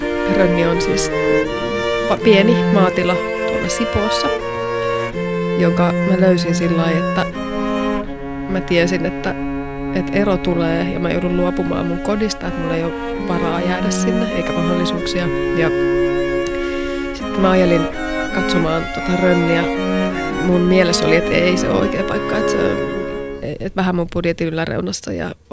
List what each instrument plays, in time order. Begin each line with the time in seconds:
0.00 cello A#3, viola D4, violin F4 A#4
0.72 cello D#3, viola D#4, violin G4
1.10 violin A4 C5
1.44 cello A#2, viola F4, violin A#4 D5
2.18 cello F3, violin A4 C5
2.91 cello A3, violin C5
3.65 cello A#3, violin D5
4.00 violin A#4
4.22 violin A4
4.39 cello A#2, violin A#4 C#5
5.12 cello F3, violin A4 C5
5.82 violin G#4
6.59 violin C#5
7.30 cello G#3, viola C4, violin D#5
8.04 cello C#3, viola C#4, violin F5
11.34 cello C#4
12.44 cello C4
12.79 cello A#3, violin A#4
13.18 cello G#3
13.55 cello F#3, violin D#5
14.26 cello G#3, viola C4, violin G#4
14.97 cello C#3, viola F4, violin C#5
16.47 cello C#4
17.19 cello G#3, viola C4, violin D#5
17.54 cello A#3, viola C#4
17.93 cello C4, viola D#4, violin F#5
18.29 cello G#3, viola C4
18.66 cello C#4, viola C#4, violin F5
19.00 cello A#3, violin A#4
19.75 cello F#3, violin D#5
20.10 cello D#3, violin F#4 F5
20.32 violin F#5
20.50 cello G#3, violin G#4 D#5
20.85 viola A#3
21.18 cello G#2, viola C4
21.57 violin F#4
21.79 violin C#5
21.94 cello C#3, viola G#3, violin F4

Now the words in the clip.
Rönni on siis pieni maatila tuolla Sipoossa, jonka mä löysin sillä lailla, että mä tiesin, että, että ero tulee ja mä joudun luopumaan mun kodista, että mulla ei ole varaa jäädä sinne eikä mahdollisuuksia. Ja sitten mä ajelin katsomaan tota rönniä. Mun mielessä oli, että ei se ole oikea paikka, että, se, että vähän mun budjetin yläreunassa ja